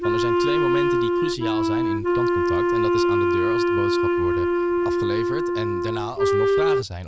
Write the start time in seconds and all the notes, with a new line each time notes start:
0.00 F4
1.36 E4
2.02 F4
6.16 G4